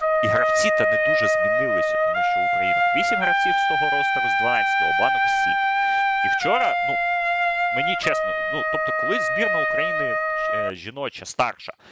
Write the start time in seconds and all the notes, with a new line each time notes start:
0.00 D#5
2.14 F5
3.21 G5
6.40 F5
8.02 D#5